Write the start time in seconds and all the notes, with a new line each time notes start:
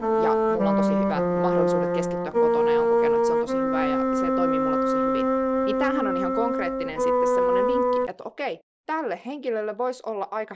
0.00 A3
0.57 G3
1.13 F3
2.33 A#3
3.46 C4
6.94 B3